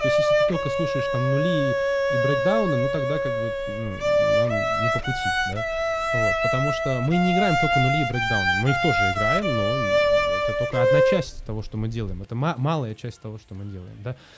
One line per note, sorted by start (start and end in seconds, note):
0.00 0.52 D5
0.52 4.00 C#5
4.00 4.50 D5
4.50 5.01 E5
5.03 5.55 F#5
5.55 7.10 E5
7.10 8.12 F5
8.12 8.64 G5
8.66 9.15 F5
9.15 9.41 E5
9.42 10.71 D5
10.72 11.24 C5